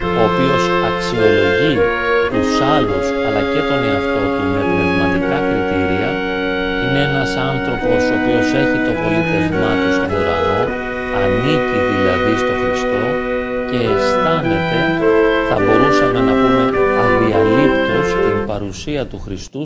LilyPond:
<<
  \new Staff \with { instrumentName = "oboe" } { \time 4/4 \tempo 4 = 104 c''2 f''4 cis''4 | dis''4 f''2. | gis''4 fis''2.~ | fis''2.~ fis''8 gis''8~ |
gis''8 fis''4 e''4 dis''4.~ | dis''1 | e''4 g''4 c''4 d''4 | e''4 d''4 c''2 | }
  \new Staff \with { instrumentName = "clarinet" } { \time 4/4 a'2 c''4 ais'4 | gis'1~ | gis'4 ais'2.~ | ais'4. b'2~ b'8~ |
b'8 ais'4 b'2~ b'8~ | b'1~ | b'2 a'4 g'4~ | g'4. f'8 e'4 a'4 | }
  \new Staff \with { instrumentName = "cello" } { \time 4/4 f'1 | dis'4 cis'2.~ | cis'1~ | cis'4. dis'2 e'8 |
dis'8 cis'4 gis'4 fis'4.~ | fis'1 | b4 e'2 d'4 | c'4 b4 c'4 f'4 | }
  \new Staff \with { instrumentName = "tuba" } { \time 4/4 f2 a4 ais4 | c'4 cis'2. | f4 fis2.~ | fis4. b2 e8~ |
e8 fis4 gis8 ais8 b4.~ | b1 | g8 fis8 e4 a4 b4 | c'4 g4 a8 g8 f8 g8 | }
>>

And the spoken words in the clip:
ο οποίος αξιολογεί τους άλλους αλλά και τον εαυτό του με πνευματικά κριτήρια είναι ένας άνθρωπος ο οποίος έχει το πολίτευμά του στον ουρανό ανήκει δηλαδή στο Χριστό και αισθάνεται θα μπορούσαμε να πούμε αδιαλείπτος την παρουσία του Χριστού